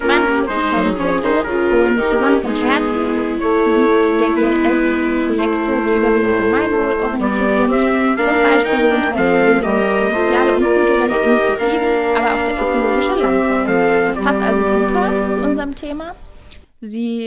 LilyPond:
<<
  \new Staff \with { instrumentName = "trumpet" } { \time 4/4 \tempo 4 = 123 ais'4 c''4 cis''8 c''8 ais'4~ | ais'4 gis'2 cis''4~ | cis''4 b'2 c''4~ | c''2~ c''8. d''4 e''16~ |
e''8. f''4 g''4 f''4 dis''16~ | dis''4.~ dis''16 d''4 dis''4 f''16~ | f''2. e''4 | f''4 d''2. | }
  \new Staff \with { instrumentName = "viola" } { \time 4/4 f'8 g'8 gis'2. | g'4 dis'4 e'2~ | e'1~ | e'2~ e'8. g'4~ g'16~ |
g'8. ais'2 a'4 ais'16~ | ais'8. c''4 ais'2~ ais'16~ | ais'4.~ ais'16 g'2~ g'16 | a'4 g'2. | }
  \new Staff \with { instrumentName = "viola" } { \time 4/4 cis'4 dis'4 cis'8 dis'8 f'4 | dis'8 cis'8 b2 a4~ | a4 b2 a4~ | a2~ a8. b4 c'16~ |
c'8. d'4 dis'8 d'8 c'4 g'16~ | g'8. f'2 g'4 d'16~ | d'2. c'4~ | c'2 b2 | }
  \new Staff \with { instrumentName = "bassoon" } { \time 4/4 ais4 gis8 fis8 f8 dis8 cis4 | dis4 gis2 a4~ | a4 gis2 a4~ | a8. a,4 a4 g4 c'16~ |
c'8. ais4 dis4 f4 g16~ | g8. a4 ais4 dis4 ais16~ | ais4.~ ais16 b4~ b16 c'4 | f4 g2. | }
>>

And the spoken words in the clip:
240.000 Kundinnen und besonders im Herzen liegt der GLS Projekte, die überwiegend gemeinwohlorientiert sind, zum Beispiel Gesundheits-, Bildungs-, soziale und kulturelle Initiativen, aber auch der ökologische Landbau. Das passt also super zu unserem Thema. Sie